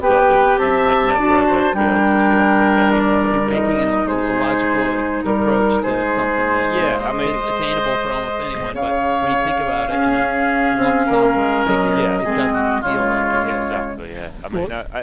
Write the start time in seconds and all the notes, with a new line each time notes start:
0.00 B3 G4 B4 G5
0.57 C4 E5 A5
1.13 D4 F#4 D5
1.46 C5
1.73 G3 D4 A#4 G5
2.91 D5
3.49 D#4 D#5
4.05 G#3 G#4 C5
5.24 G3 A#4
5.82 G#3 G#4 C5
6.98 G#4 C5 D#5
8.73 C#3 C#5 F5
9.87 C#4 G#4
10.77 C4
11.06 A#3 A#4
11.35 G#3
11.66 F#3 D#5
12.23 G#3 C4 G#4
12.53 F#4
12.81 C#3 G#3 F4 C#5